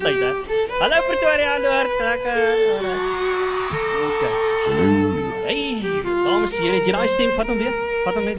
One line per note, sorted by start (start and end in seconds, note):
0.00 0.45 G4
0.48 0.68 A4
0.68 0.92 B4
0.93 1.40 C5
1.41 2.34 B4
2.34 2.80 A4
2.80 3.71 F#4
3.71 5.81 A4
5.82 6.04 G4
6.04 6.50 F4
6.50 6.94 A#4
6.94 7.41 C5
7.42 8.35 A#4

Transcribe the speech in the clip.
tyd hè. Hallo Pretoria Noord, lekker. Alright. Okay. Hallo. Hey, dames en here, het jy daai stem vat hom weer? Vat hom net